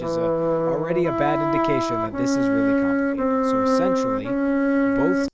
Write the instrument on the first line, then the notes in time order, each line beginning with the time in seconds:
bassoon
0.00 E3
1.03 E4
2.12 C#4
3.16 C4
4.23 C#4